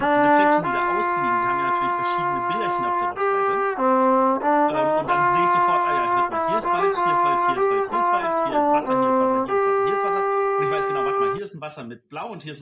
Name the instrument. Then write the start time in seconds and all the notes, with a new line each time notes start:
trombone
0.00 D4
0.63 F4
3.16 G4
3.77 C4
4.41 D4
4.72 D#4
5.07 F4
6.31 E4
6.63 F4
6.79 G4
6.95 F4
7.56 G4
7.91 F4
8.21 E4
8.51 D4
8.85 C4
9.48 G4